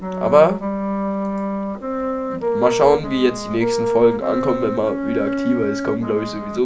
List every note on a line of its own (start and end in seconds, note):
0.00 0.59 F#3
0.59 1.79 G3
1.79 2.39 C4
2.40 3.00 A#3
3.02 3.59 G#3
3.59 4.19 A#3
4.19 4.79 C4
4.83 6.00 C#4
6.00 6.60 G#3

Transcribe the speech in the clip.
Aber mal schauen, wie jetzt die nächsten Folgen ankommen, wenn man wieder aktiver ist. Kommen, glaube ich, sowieso